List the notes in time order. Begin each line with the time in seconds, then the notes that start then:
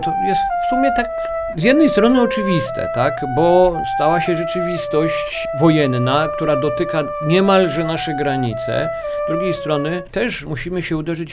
0.00 G5
0.49 F5
1.01 E5
1.61 D5
2.13 C5
2.66 E5
3.16 F#5
3.73 G5
4.25 E5
4.76 D5
5.32 E5
5.82 D5
7.41 E5
7.94 F#5
8.49 E5
9.02 D5
9.55 C#5